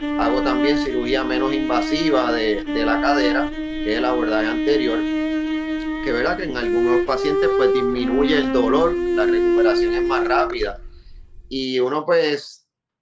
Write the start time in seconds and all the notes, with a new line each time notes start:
0.00 D4
0.89 D#4
2.66 D4
3.51 D#4
6.61 F4
7.08 G4
7.98 C4
8.84 F4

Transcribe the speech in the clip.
Hago también cirugía menos invasiva de, de la cadera, que es el abordaje anterior, que verdad que en algunos pacientes pues disminuye el dolor, la recuperación es más rápida. Y uno pues